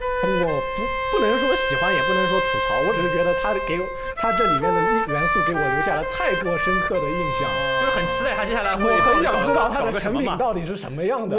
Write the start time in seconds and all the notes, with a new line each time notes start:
0.00 B4
0.46 C5
4.16 E5
4.61 A4
5.07 D5
5.53 G4
6.01 C5
6.44 D5
6.93 C5
8.63 E5
8.79 D5
9.23 C5
9.46 A#4